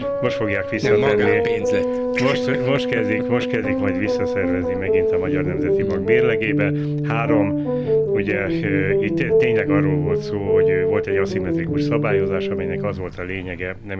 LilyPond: \new Staff \with { instrumentName = "tuba" } { \time 4/4 \tempo 4 = 149 cis'2 gis4 ais4 | b1~ | b4 c'4 b4 c'8 b8 | a4 d8 fis16 d16 g4 a4 |
d2 d'4 b8 a8 | g8 fis8 e8 d8 g8 e8 a4 | d4 gis4 a4. g8 | fis8 e8 d4 g2 | }